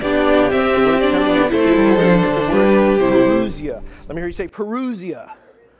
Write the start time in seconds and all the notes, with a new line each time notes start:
0.00 B3 D4 G4 D5
0.50 C4 E5
1.00 D4 D5
1.27 B3
1.49 A3 E4 A4 C5
1.76 G3
1.98 F3 D4
2.25 D3
2.49 G3 G4 B4
2.97 C3 E4 C5